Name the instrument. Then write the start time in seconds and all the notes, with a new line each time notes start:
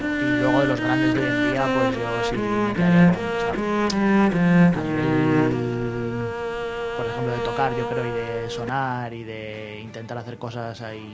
cello
0.00 D4
0.77 D#4
1.18 D4
1.56 C4
1.93 A#3
2.35 G#3
2.77 F3
3.14 A#3
3.55 G#3
3.92 G3
4.33 F3
4.74 D#3
5.51 A#3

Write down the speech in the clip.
Y luego de los grandes de hoy en día, pues yo sí me quedaría con. O sea, a nivel. Por ejemplo, de tocar, yo creo, y de sonar y de intentar hacer cosas ahí